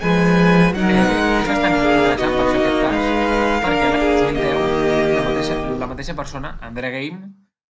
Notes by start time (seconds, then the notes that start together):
0.00 F3 G#3 B4 G#5
0.73 F#3 D#4 A#4 F#5
1.07 G#3
1.45 A#3 D4 F5
1.82 G#4
2.16 B3 D#4 F#4 D#5
2.55 A#3
2.89 G#3 B4 F5
3.60 A#3 D4 A#4
3.99 G#4
4.33 D#3 A#3 G4 D#5